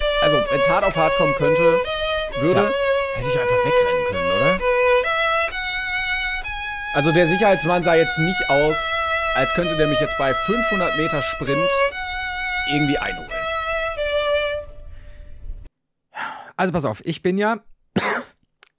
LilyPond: \new Staff \with { instrumentName = "violin" } { \time 4/4 \tempo 4 = 131 d''4 cis''8. e''16 cis''4 b'4 | dis''4 cis''2 b'4~ | b'4 cis''4 b'4 e''4 | fis''2 gis''2~ |
gis''4 fis''2 e''4~ | e''4 dis''4 e''2~ | e''4 cis''4 fis''2~ | fis''4 e''4. d''4. | }